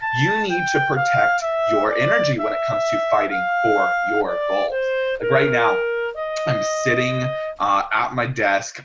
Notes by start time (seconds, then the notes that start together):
0.00 A5
0.48 G5
0.94 F5
1.40 E5
1.87 D5
2.37 E5
3.29 F5
4.25 D5
4.70 C5
5.20 A#4
6.14 D#5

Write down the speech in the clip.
You need to protect your energy when it comes to fighting for your goals. Like right now, I'm sitting uh, at my desk.